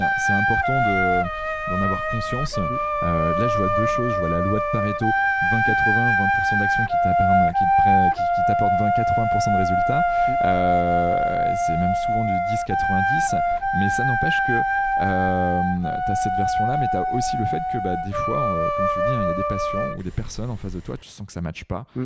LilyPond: \new Staff \with { instrumentName = "flute" } { \time 4/4 \tempo 4 = 96 g''4 f''4 dis''2 | d''1 | g''2. f''4 | g''4 f''2.~ |
f''1~ | f''16 g''4 f''8 g''2~ g''16~ | g''4~ g''16 fis''2~ fis''8.~ | fis''4 d''2. | }